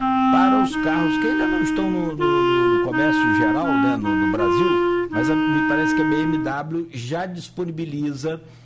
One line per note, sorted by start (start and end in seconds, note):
0.00 0.69 C4
0.69 2.14 D#4
2.18 2.89 F4
2.89 3.60 D#4
3.60 3.96 C#4
4.01 4.35 D#4
4.35 5.08 F4
5.09 6.52 D#4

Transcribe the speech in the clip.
para os carros que ainda não estão no, no, no comércio geral né, no, no Brasil, mas a, me parece que a BMW já disponibiliza